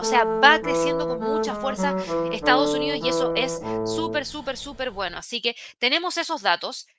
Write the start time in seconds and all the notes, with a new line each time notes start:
0.00 A3
0.62 E3
1.19 A3
1.46 G#3
1.77 F#3
2.06 E3
2.41 D3
2.99 E3
3.60 A2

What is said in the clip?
O sea, va creciendo con mucha fuerza Estados Unidos y eso es súper, súper, súper bueno. Así que tenemos esos datos.